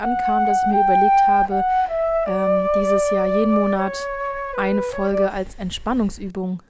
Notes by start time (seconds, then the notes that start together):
0.00 F#5
0.71 G5
1.49 F#5
1.88 E5
2.25 D5
3.77 C#5
4.53 B4
4.91 C#5
5.11 D5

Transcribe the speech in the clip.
ankam, dass ich mir überlegt habe, ähm, dieses Jahr jeden Monat eine Folge als Entspannungsübung